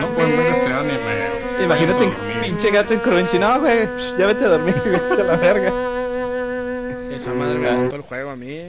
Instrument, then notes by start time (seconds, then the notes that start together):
cello
0.00 B3
0.71 A#3
1.41 B3
2.13 A#3
2.48 G#3
2.83 A#3
3.51 B3
7.24 B2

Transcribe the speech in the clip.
No pueden ver este anime. Imagínate un pinche gato en Crunchy. No, güey, ya vete a dormir, vete a la verga. Esa madre me Ah. mató el juego a mí.